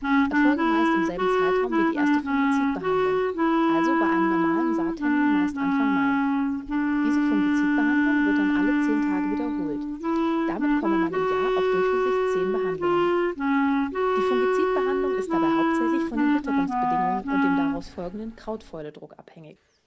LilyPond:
\new Staff \with { instrumentName = "clarinet" } { \time 4/4 \tempo 4 = 108 cis'8 d'8 e'4 fis'4 e'8 d'8 | cis'4 fis'4 e'2~ | e'4 d'4 cis'2 | d'1~ |
d'2 e'4 d'8 e'8 | fis'2. f'4 | cis'4 fis'2~ fis'8 e'8~ | e'4 d'8 cis'8 b4 cis'4 | }